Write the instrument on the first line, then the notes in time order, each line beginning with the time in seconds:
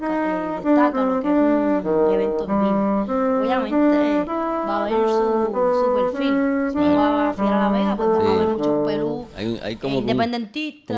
bassoon
0.00 D#4
0.63 D4
0.92 C4
1.22 D4
1.83 D#3
2.47 G3
3.06 C4
3.69 D4
4.26 E4
4.89 A3
5.52 B3
6.12 C#4
6.73 D4
7.37 G3
7.96 A3
8.56 D3